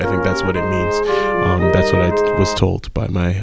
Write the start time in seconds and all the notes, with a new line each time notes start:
0.00 A#3 C#4 F4 A#4
0.31 G4
0.53 G#3 D#4 G#4 C5
1.06 G3 F4 D5
1.33 F3
1.57 G3 D#4 A#4 D#5
2.06 G#3 G#4 C5